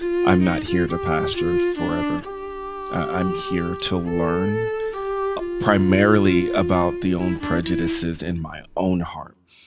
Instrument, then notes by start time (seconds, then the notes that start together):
viola
0.00 F4
0.40 D#4
0.67 F4
0.88 G4
1.34 F4
1.75 D4
2.24 G4
4.06 A4
4.93 G4
5.38 F4
7.19 E4
7.40 D4
7.63 E4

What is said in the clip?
I'm not here to pastor forever. Uh, I'm here to learn primarily about the own prejudices in my own heart.